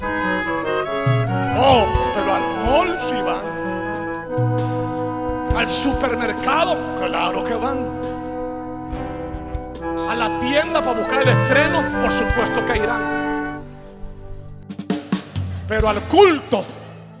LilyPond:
<<
  \new Staff \with { instrumentName = "flute" } { \time 4/4 \tempo 4 = 141 b'4 cis''8 dis''8 e''4 fis''4 | a''4 gis''4 fis''2 | gis''2 fis''2~ | fis''1~ |
fis''1~ | fis''2. gis''4~ | gis''4 e''4 c''4 d''8 c''8 | b'4 a'2. | }
  \new Staff \with { instrumentName = "oboe" } { \time 4/4 gis'4. c''8 cis''4 ais'8 b'16 cis''16~ | cis''2. b'4~ | b'1~ | b'1~ |
b'1~ | b'1~ | b'2 a'2 | g'2 fis'2 | }
  \new Staff \with { instrumentName = "clarinet" } { \time 4/4 dis'4 e'8 fis'8 gis'4 cis'4 | fis'4 e'2 dis'4 | e'2 dis'2~ | dis'1~ |
dis'1~ | dis'2. e'4~ | e'2. d'4~ | d'4 e'4 d'2 | }
  \new Staff \with { instrumentName = "bassoon" } { \time 4/4 gis8 fis8 e8 dis8 cis4 fis8 gis8 | a8 b8 cis'8 b8 a4 b4 | e8 fis8 gis8 e8 b2~ | b1~ |
b1~ | b2. e4~ | e4 gis4 a8 g8 fis4 | g4 c4 d2 | }
>>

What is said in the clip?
Oh, pero al mall si van. Al supermercado, claro que van. A la tienda para buscar el estreno, por supuesto que irán. Pero al culto